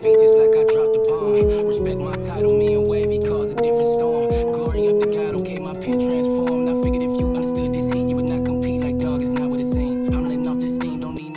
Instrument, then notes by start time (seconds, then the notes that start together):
tuba
0.02 A3
1.18 G#3
1.76 F#3
2.34 G#3
3.55 A#3
4.72 G#3
5.31 F#3
5.86 B3